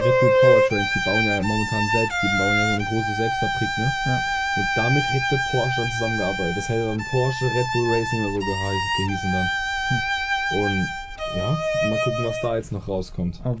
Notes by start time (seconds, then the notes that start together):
0.00 C5
0.69 G5
1.42 A5
2.10 F5
2.79 G5
6.98 A5
8.40 A#5
9.08 G5
11.17 D#5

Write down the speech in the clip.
Red Bull Powertrains, die bauen ja momentan selbst, die bauen ja so eine große Selbstfabrik, ne? ja. Und damit hätte Porsche dann zusammengearbeitet. Das hätte dann Porsche Red Bull Racing oder so gehießen dann. Hm. Und ja, mal gucken, was da jetzt noch rauskommt. Aber